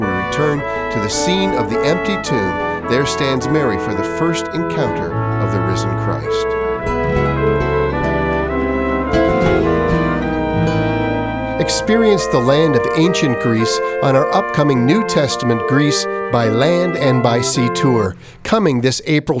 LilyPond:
<<
  \new Staff \with { instrumentName = "trumpet" } { \time 4/4 \tempo 4 = 106 d''4 e''4 fis''4 e''4 | d''4 cis''4 b'2~ | b'4 a'2 cis''4 | e''4 c''4 d''4 e''4 |
f''4 d''4 g''2~ | g''4 f''8 dis''8 d''4 dis''4 | c''4 d''4 c''4 d''4~ | d''4 e''2 c''4 | }
  \new Staff \with { instrumentName = "horn" } { \time 4/4 b'4 a'2.~ | a'8 gis'8 a'2. | gis'4 e'2 a'4 | b'4 a'4 g'2 |
c''4 ais'2. | c''2 ais'2 | c''4. ais'8 a'4 ais'4~ | ais'2 a'8 g'8 a'4 | }
  \new Staff \with { instrumentName = "trombone" } { \time 4/4 fis'4 e'4 d'4 cis'4 | d'4 e'4 fis'4 e'4~ | e'8 d'8 cis'2 e'4~ | e'2 d'4 c'4~ |
c'4 f'4 dis'2~ | dis'4 f'2 g'4 | f'1 | g'2 f'8 e'8 f'4 | }
  \new Staff \with { instrumentName = "tuba" } { \time 4/4 b4 cis'4 d'4 a4 | b4 cis'4 dis'4 e'4 | e4 a,2 a4 | gis4 a4 b4 c'4 |
a4 ais4 dis4 dis'8 d'8 | c'8 ais8 a4 ais4 g4 | a4 ais4 f4 ais8 a8 | g4 c'4 c4 f4 | }
>>